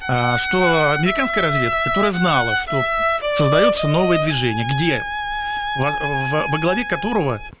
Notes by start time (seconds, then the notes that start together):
0.00 F#5
1.05 E5
2.12 F#5
2.67 E5
3.21 D5
3.76 D#5
4.29 G#5